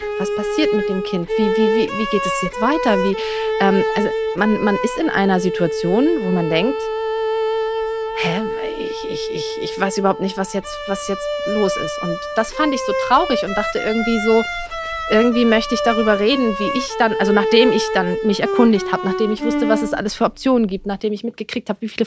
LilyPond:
\new Staff \with { instrumentName = "violin" } { \time 4/4 \tempo 4 = 96 gis'2 a'4 cis''4 | b'4 a'2 b'4 | a'1~ | a'1~ |
a'4 d''2. | c''4 d''8 e''8 f''4. e''8~ | e''8 d''4. cis''4 a'4~ | a'4. g'8 fis'4 d'4 | }